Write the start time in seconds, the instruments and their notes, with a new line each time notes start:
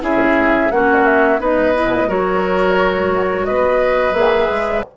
0.00 bassoon C#4, clarinet E4, oboe G#4, flute E5
0.70 bassoon A#3, clarinet C#4, oboe F#4, flute F#5
1.05 flute E5
1.39 bassoon B3, clarinet D#4, oboe B4, flute D#5
1.74 clarinet E4
2.07 bassoon F#3, clarinet F#4, oboe A#4, flute C#5
3.45 bassoon B3, oboe B4, flute D#5
4.12 bassoon A#3, clarinet G#4, flute E5
4.49 bassoon G#3